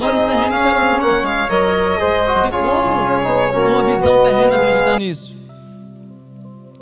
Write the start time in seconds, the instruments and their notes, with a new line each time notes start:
0.00 bassoon C4, trombone D#4, flute G#4, violin D#5
0.50 bassoon C#4, trombone C#4, violin F5
0.75 bassoon C4
0.99 bassoon A#3, flute C#5, violin F#5
1.22 bassoon G#3, violin F5
1.48 bassoon F#3, trombone A#4, violin D#5
1.98 bassoon G#3, trombone G#4, flute C5
2.26 trombone F#4
2.51 bassoon C#3, trombone F4, flute G#4, violin C#5
3.00 bassoon C#4
3.23 bassoon B3, trombone D#4
3.50 bassoon A#3, trombone C#4, flute F#4
3.99 trombone B3, bassoon B3, violin D#5
4.49 bassoon G#3, flute G#4, violin F5